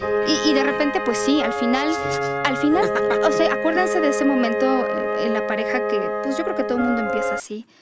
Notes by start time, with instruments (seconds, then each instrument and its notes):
0.00 tuba G#3, trombone G#4, horn C5, trumpet D#5
1.34 tuba C#4, horn C#5, trumpet F5
2.03 tuba C#3
2.70 tuba G#3, horn C5, trumpet D#5
6.75 tuba C#4, horn C#5, trumpet F5
7.05 horn C5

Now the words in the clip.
Y, y de repente, pues sí, al final al final, o sea, acuérdense de ese momento eh, en la pareja que, pues yo creo que todo el mundo empieza así,